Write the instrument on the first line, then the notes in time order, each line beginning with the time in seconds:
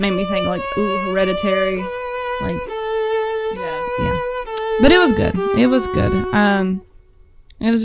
violin
0.00 D5
0.56 C#5
1.15 D5
1.78 B4
2.68 A4
3.56 B4
4.45 A4
5.35 G4
5.62 F#4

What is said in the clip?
made me think like, ooh, hereditary. Like, Yeah. Yeah. But it was good. It was good. Um, it was